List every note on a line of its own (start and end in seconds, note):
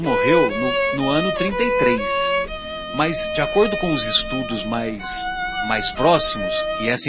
0.05 0.49 B4
0.49 0.98 C#5
0.99 1.36 D#5
1.36 1.49 C#5
1.51 1.97 B4
1.97 2.47 C#5
2.47 4.95 D#5
4.99 5.95 F#5
5.95 6.92 D#5